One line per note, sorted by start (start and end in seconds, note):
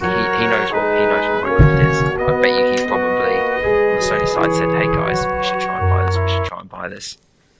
0.00 0.73 F#3
0.00 0.70 F#4
0.00 0.69 A#4
0.00 0.73 C#5
0.69 1.45 G#3
0.69 1.42 D#4
0.69 1.41 G#4
0.69 1.44 B4
1.42 2.18 A#3
1.42 2.14 C#4
1.42 2.88 F#4
1.42 2.16 C#5
2.17 2.89 B3
2.17 3.23 B3
2.17 4.34 D#5
2.89 3.62 F#4
2.89 5.78 B4
3.23 3.59 A#3
3.62 3.98 G#3
3.62 5.05 G#4
3.98 4.34 F#3
4.35 5.08 E3
4.35 6.49 C#5
5.05 5.79 F#3
5.05 6.13 F#4
5.78 6.49 F#2
5.78 6.49 A#4
6.13 6.49 E4